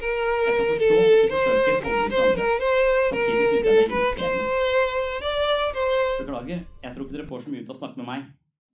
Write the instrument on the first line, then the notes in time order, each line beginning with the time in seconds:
violin
0.00 A#4
0.78 A4
1.29 C5
1.83 A#4
2.10 C5
2.36 A#4
2.59 C5
3.12 A#4
3.62 A4
3.89 B4
4.17 C5
5.21 D5
5.73 C5